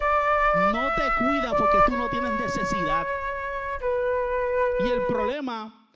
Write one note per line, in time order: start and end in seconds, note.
0.00 0.72 D5
0.72 1.48 E5
1.51 1.88 D5
1.90 3.80 C#5
3.80 5.32 B4